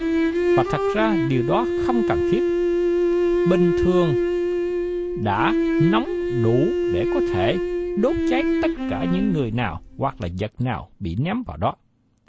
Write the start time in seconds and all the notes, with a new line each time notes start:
0.00 E4
0.33 F4
0.65 G4
0.98 E4
1.30 F4
5.36 E4
6.05 F4
8.07 E4
8.76 C4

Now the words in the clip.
Và thật ra điều đó không cần thiết. Bình thường đã nóng đủ để có thể đốt cháy tất cả những người nào hoặc là vật nào bị ném vào đó.